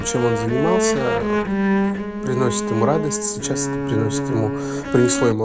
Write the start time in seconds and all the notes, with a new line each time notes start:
0.00 A#3
0.49 A3
0.97 A#3
1.21 G#3
1.46 G3
1.97 G#3
3.39 C#3
4.84 C#4